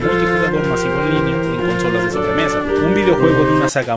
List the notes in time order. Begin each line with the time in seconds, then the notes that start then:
0.00 F3 F4 A4 C5
0.52 G4 A#4
1.04 E3
1.58 F3 F4
2.11 F#3 D4 A4 D5
2.64 G3 G4 A#4
3.17 C3 D#4 C5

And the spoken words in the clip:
multijugador masivo en línea en consolas de sobremesa, un videojuego de una saga